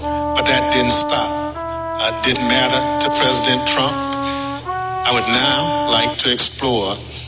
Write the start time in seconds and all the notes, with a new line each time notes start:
0.00 D4
1.53 E4
2.33 D4
3.85 C#4
4.65 F#4
5.39 D4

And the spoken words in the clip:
But that didn't stop. Uh, didn't matter to President Trump. I would now like to explore